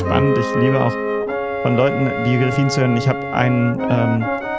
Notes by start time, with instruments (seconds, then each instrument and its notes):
0.00 tuba G#3, trombone C4, horn G#4, trumpet D#5
1.26 tuba C#4, trombone C#4, trumpet F5
2.51 tuba C#3
3.36 tuba C#4
3.75 tuba C4, trombone D#4, trumpet F#5
3.87 trumpet G#5
3.97 trumpet F#5
4.20 trombone C#4, tuba C#4, trumpet F5
4.40 trombone D#4, trumpet F#5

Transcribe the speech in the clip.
spannend. Ich liebe auch von Leuten Biografien zu hören. Ich habe einen, ähm,